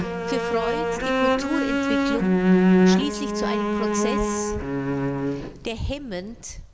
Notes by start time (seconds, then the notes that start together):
0.00 A#3
1.00 C4
1.39 C#4
2.20 F#3
2.99 G#3
4.60 C#3